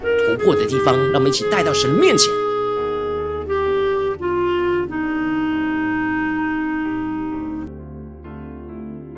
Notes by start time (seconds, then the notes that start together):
0.02 A#4
0.37 G#4
0.69 G4
1.38 G#4
3.46 G4
4.19 F4
4.88 D#4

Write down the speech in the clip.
突破的地方，让我们一起带到神面前。